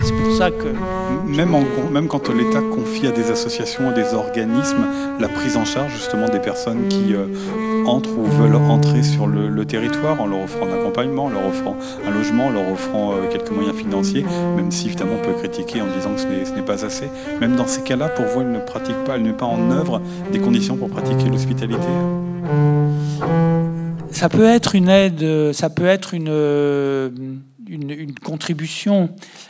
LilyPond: \new Staff \with { instrumentName = "double bass" } { \time 4/4 \tempo 4 = 80 a4 fis4 gis4 a4 | ais4 b4 cis'4 d'4 | b4 g4 a4 d4~ | d4 d'4 ais4 c'4 |
d'4 c'8 ais8 a8 g8 f4 | ais4 c'2 d'16 c'8. | b4 c'4 f4 g4 | c4 f4 d4 e4 | }